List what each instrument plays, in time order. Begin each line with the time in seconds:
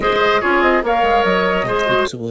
0.00 bassoon G#3, clarinet G#4, oboe C5, flute D#5
0.41 bassoon C#4, clarinet F4, oboe G#4, flute C#5
0.61 bassoon C4, flute D#5
0.83 bassoon A#3, clarinet A#4, oboe C#5, flute F5
1.02 bassoon G#3
1.24 bassoon F#3, flute D#5
1.65 bassoon G#3, clarinet G#4, oboe C5
1.86 clarinet F#4